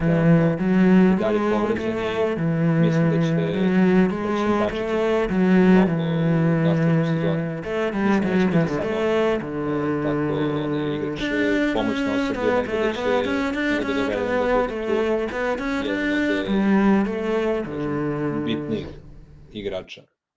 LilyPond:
\new Staff \with { instrumentName = "cello" } { \time 4/4 \tempo 4 = 102 e4 fis4 gis4 a4 | e2 fis4 gis4 | a4 fis4 e2~ | e4 a8 g8 fis8 e16 d16 a4 |
d2. d'4 | cis'4 b8 a8 b8 cis'8 d'8 cis'8 | b4 a4 b8 cis'8 d'4 | g4 a4 d2 | }